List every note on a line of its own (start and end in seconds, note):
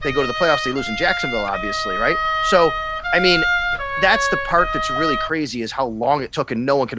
0.01 0.75 D#5
0.75 1.51 F5
1.52 3.03 D#5
3.03 3.78 F5
3.78 4.54 C#5
4.57 5.30 D#5